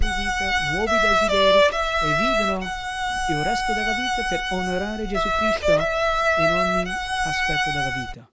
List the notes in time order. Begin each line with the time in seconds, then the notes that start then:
0.01 F#5
0.86 E5
1.28 D5
1.71 E5
2.61 F#5
5.14 E5
5.61 D5
5.79 E5
6.85 F#5